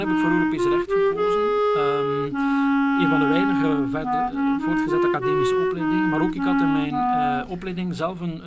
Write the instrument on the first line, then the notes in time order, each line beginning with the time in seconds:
clarinet
0.00 D#4
0.55 F4
0.87 G4
1.14 G#4
2.30 C#4
4.01 B3
4.30 C#4
4.58 D#4
4.86 F4
5.18 F#4
5.75 D#4
6.34 C#4
6.88 B3